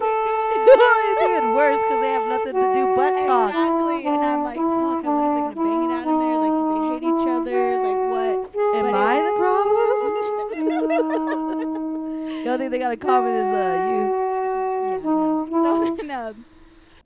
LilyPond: \new Staff \with { instrumentName = "saxophone" } { \time 4/4 \tempo 4 = 120 a'1~ | a'4 fis'2 e'4 | d'4 e'4 d'4 e'4 | dis'2 e'4 fis'4~ |
fis'4 gis'2.~ | gis'4 dis'2.~ | dis'2 fis'2~ | fis'2 dis'4 e'4 | }